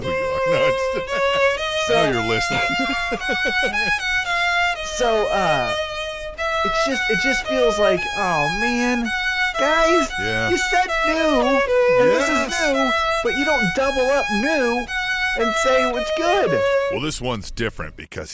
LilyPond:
\new Staff \with { instrumentName = "violin" } { \time 4/4 \tempo 4 = 113 c''2 cis''4 dis''4 | f''2 fis''4 gis''8 fis''8 | f''4 dis''2. | e''4 fis''4 dis''4 gis''4~ |
gis''4 fis''4 e''4 fis''4~ | fis''8 e''8 dis''8 cis''8 b'4 e''8 fis''8 | e''4 fis''4 gis''2 | fis''4 e''4 dis''4 cis''4 | }